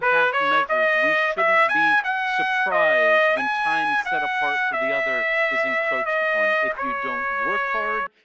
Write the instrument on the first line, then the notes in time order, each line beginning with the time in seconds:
trumpet
0.01 B4
0.32 C#5
0.68 D#5
1.37 E5
1.69 G#5
2.04 F#5
2.71 D#5
3.36 G#5
4.05 F#5
4.73 E5
6.05 D#5
6.77 C#5